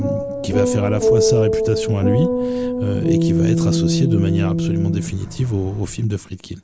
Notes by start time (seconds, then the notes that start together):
0.00 C#4
0.52 B3
0.99 A3
2.01 B3
3.01 E3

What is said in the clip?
qui va faire à la fois sa réputation à lui et qui va être associé de manière absolument définitive au, au film de Friedkin.